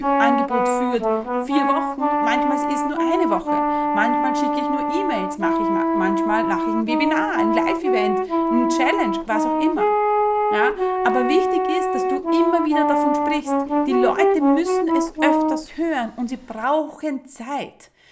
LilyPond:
\new Staff \with { instrumentName = "saxophone" } { \time 4/4 \tempo 4 = 123 cis'4 b4 a8 b8 cis'4 | d'2 e'4 d'4~ | d'2. e'4~ | e'2 dis'4 e'4 |
fis'4 e'2 dis'4 | gis'2 fis'2~ | fis'4 e'4 d'4. cis'8 | d'8 fis'8 g'8 cis'8 fis'8 e'8 dis'4 | }